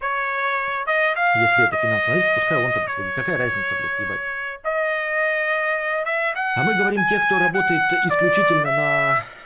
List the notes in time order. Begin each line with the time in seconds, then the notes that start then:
0.01 C#5
0.86 D#5
1.15 F5
1.72 D#5
2.87 C#5
4.64 D#5
6.05 E5
6.35 F#5
6.95 G#5
7.53 F#5
8.09 D5
8.64 E5